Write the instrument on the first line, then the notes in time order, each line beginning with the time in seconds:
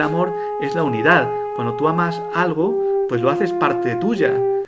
horn
0.00 G#4
2.60 G4
3.11 F4
4.14 G4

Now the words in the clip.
amor es la unidad. Cuando tú amas algo, pues lo haces parte tuya.